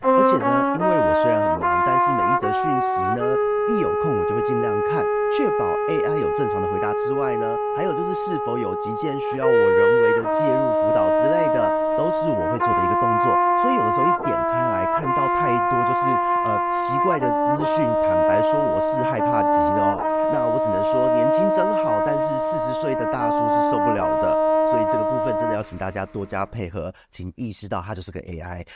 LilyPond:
\new Staff \with { instrumentName = "trombone" } { \time 4/4 \tempo 4 = 75 c'8 cis'8 dis'4 f'4 fis'4 | gis'1~ | gis'2.~ gis'8. ais'16~ | ais'8. dis'2. f'16~ |
f'4.~ f'16 e'4 f'4~ f'16~ | f'4. d'8 dis'2 | d'4 dis'2.~ | dis'4 d'4 dis'2 | }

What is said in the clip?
而且呢，因为我虽然很忙，但是每一则讯息呢，一有空我就会尽量看，确保 AI 有正常的回答之外呢，还有就是是否有急件需要我人为的介入辅导之类的，都是我会做的一个动作。所以有的时候一点开来看到太多就是呃奇怪的资讯，坦白说我是害怕极的哦。那我只能说年轻真好，但是四十岁的大叔是受不了的。所以这个部分真的要请大家多加配合，请意识到它就是个 AI。